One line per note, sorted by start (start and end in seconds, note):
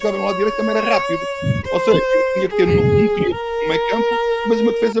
0.00 1.63 C#5
1.64 2.47 C5
2.50 3.31 G#4
3.31 4.93 A#4